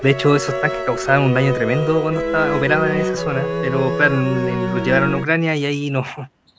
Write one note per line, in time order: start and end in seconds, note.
0.00 1.07 A#3
0.00 2.11 F#4
0.00 1.07 C#5
0.00 1.05 E5
1.05 1.59 B3
1.05 4.23 B4
1.05 2.10 D#5
1.59 2.12 A#3
2.12 2.65 G#3
2.12 2.64 E4
2.12 2.65 E5
2.64 3.14 F#3
2.64 3.16 F#4
2.64 3.16 D#5
3.14 4.20 E3
3.14 4.21 G#4
3.14 5.24 C#5
4.20 5.24 F#3
4.20 4.75 F#4
4.20 5.24 A#4
4.76 5.24 E4